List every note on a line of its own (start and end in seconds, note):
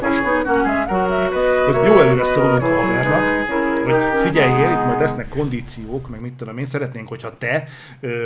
0.00 0.22 C#4
0.00 0.22 E4
0.00 0.44 G#4
0.00 0.43 C#5
0.23 0.45 B3
0.23 0.44 D#4
0.44 0.65 A#3
0.44 0.87 C#4
0.44 0.63 F#4
0.44 0.67 F#5
0.63 0.86 G#3
0.63 0.85 G#4
0.63 0.86 E5
0.86 1.32 F#3
0.86 2.61 F#4
0.86 1.31 A#4
0.86 1.07 F#5
1.09 1.31 E5
1.31 1.73 B3
1.31 1.72 B4
1.31 1.72 D#5
1.72 2.16 A#3
1.72 2.15 C#5
1.72 2.15 E5
2.16 2.60 B3
2.16 2.38 B4
2.16 2.58 D#5
2.38 2.59 A#4
2.58 2.81 E3
2.58 3.01 E4
2.58 3.89 G#4
2.58 3.01 C#5
2.82 3.01 F#3
3.01 3.45 G#3
3.01 3.44 D#4
3.01 3.46 B4
3.47 3.86 C#3
3.47 3.88 E4
3.47 4.33 A#4
3.86 4.30 D#3
3.86 4.10 D#4
3.86 4.32 G4
4.11 4.32 C#4
4.33 5.20 G#3
4.33 5.21 B3
4.33 5.19 D#4
4.33 5.19 G#4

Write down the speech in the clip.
hasonló rutinnal működnek. Hogy jó előre szólunk a havernak, hogy figyeljél, itt majd lesznek kondíciók, meg mit tudom én, szeretnénk, hogyha te